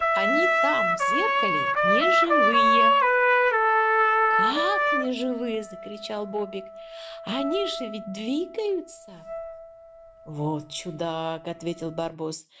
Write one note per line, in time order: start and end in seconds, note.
0.00 0.99 E5
0.99 1.74 C#5
1.75 2.00 D5
2.00 2.25 E5
2.29 2.52 D5
2.52 3.01 C#5
3.01 3.51 B4
3.51 4.52 A4
4.55 5.03 D5
5.03 12.09 E5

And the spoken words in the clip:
Они там, в зеркале, не живые». «Как не живые?»– закричал Бобик. «Они же ведь двигаются!» «Вот чудак!»– ответил Барбос.